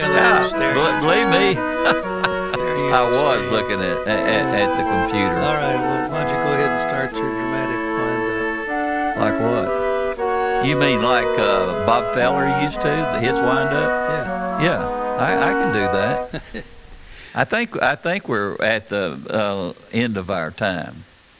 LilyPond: <<
  \new Staff \with { instrumentName = "flute" } { \time 4/4 \tempo 4 = 118 cis''8 dis''8 e''8 gis''8 fis''4 dis''4 | cis''4 dis''2. | e''8 fis''8 g''4 fis''2 | e''2 cis''2~ |
cis''4 fis''4 e''2 | fis''4 dis''2 e''4 | fis''4 dis''8 e''8 fis''8 e''8 dis''4 | cis''4 b'4 fis''4 dis''4 | }
  \new Staff \with { instrumentName = "oboe" } { \time 4/4 a'4 b'4 cis''4 b'4 | ais'4 b'2. | a'4 b'8 c''8 a'8 c''8 b'8 a'8 | gis'2 a'2~ |
a'2. b'4 | cis''4 b'2. | ais'4 b'4 fis'2~ | fis'8 e'8 dis'4 fis'2 | }
  \new Staff \with { instrumentName = "clarinet" } { \time 4/4 fis'4 e'8 dis'8 cis'4 dis'8 e'8 | fis'1 | e'2. dis'4 | b2 e'2~ |
e'4 d'4 e'8 fis'8 g'4 | fis'2. gis'4 | cis'4 b4 cis'4 b4 | ais4 b4 cis'4 b4 | }
  \new Staff \with { instrumentName = "bassoon" } { \time 4/4 fis4 gis4 ais4 b4 | fis4 b2. | c'4 b8 a8 b4 b,4 | e2 a2~ |
a4 d'4 cis'4 b4 | ais4 b4 ais4 gis4 | fis4 gis4 ais4 b4 | fis4 gis4 ais4 b4 | }
>>